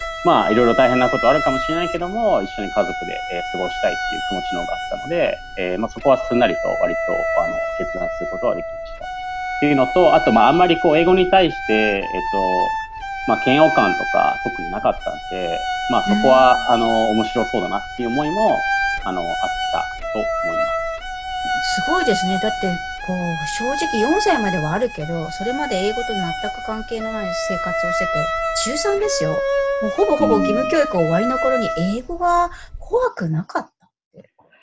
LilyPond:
\new Staff \with { instrumentName = "violin" } { \time 4/4 \tempo 4 = 60 e''2 fis''2~ | fis''2 e''2~ | e''4 fis''2~ fis''8 g''8 | a''4 g''2 fis''4~ |
fis''2 g''16 a''16 g''8 fis''4 | e''4 fis''2 gis''4~ | gis''4 fis''2 e''4~ | e''4 cis''4 dis''4 e''4 | }